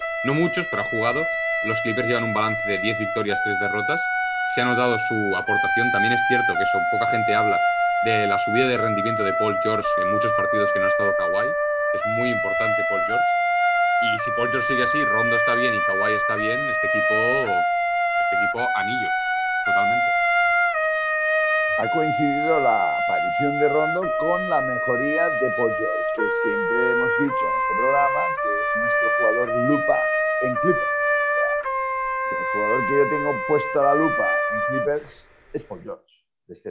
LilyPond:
\new Staff \with { instrumentName = "trumpet" } { \time 4/4 \tempo 4 = 55 e''2. fis''4~ | fis''4 g''4 f''2 | e''4 d''2 e''4 | f''4 d''2 dis''4 |
f''4 fis''4 f''4 dis''4 | f''2 dis''2 | ais'4 c''4 d''4 dis''4 | d''4 c''2 d''4 | }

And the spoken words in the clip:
no muchos, pero ha jugado, los Clippers llevan un balance de 10 victorias, 3 derrotas, se ha notado su aportación. También es cierto que eso poca gente habla de la subida de rendimiento de Paul George en muchos partidos que no ha estado Kawhi, que es muy importante Paul George. Y si Paul George sigue así, Rondo está bien y Kawhi está bien, este equipo, este equipo anillo, totalmente. Ha coincidido la aparición de Rondo con la mejoría de Paul George, que siempre hemos dicho en este programa que es nuestro jugador lupa en Clippers el jugador que yo tengo puesto a la lupa en Clippers es Paul George, desde